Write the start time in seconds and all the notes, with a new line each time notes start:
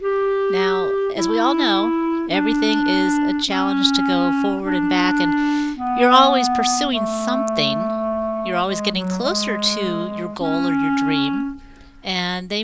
0.00 G4
1.15 E4
2.29 D4
3.46 C#4
4.63 D4
5.75 B3
6.90 A3
8.64 G#3
8.92 F#3
9.19 G#3
10.40 C#4